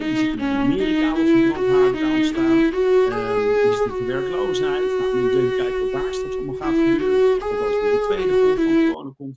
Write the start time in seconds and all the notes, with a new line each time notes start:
0.00 D#4
0.38 C#4
0.79 D#4
1.14 E4
1.55 F#4
1.93 D#4
2.35 E4
2.72 F#4
3.11 G#4
3.89 F#4
6.63 E4
6.99 F#4
7.40 G#4
8.18 F#4
8.57 E4